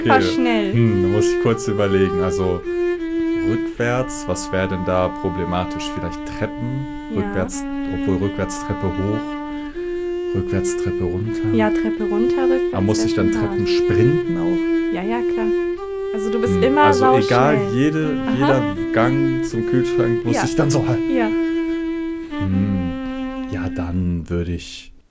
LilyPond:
\new Staff \with { instrumentName = "viola" } { \time 4/4 \tempo 4 = 80 e'4 f'4 g'4. f'8 | e'4 d'2.~ | d'2 cis'4 d'4~ | d'4 f'2 e'4 |
f'4 e'4 f'4 e'4 | f'4 g'2. | c'8 d'8 e'4 f'4 e'4~ | e'4.~ e'16 d'16 c'2 | }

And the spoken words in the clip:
super schnell. Hm, da muss ich kurz überlegen. Also rückwärts, was wäre denn da problematisch? Vielleicht Treppen? Ja. Rückwärts, obwohl rückwärts Treppe hoch, rückwärts Treppe runter. Ja, Treppe runter, rückwärts. Aber muss ich dann Treppen hart. sprinten auch? Ja, ja, klar. Also du bist Hm, immer Also egal, jede, jeder Gang zum Kühlschrank muss Ja. ich dann so. Ja. Hm, ja, dann würde ich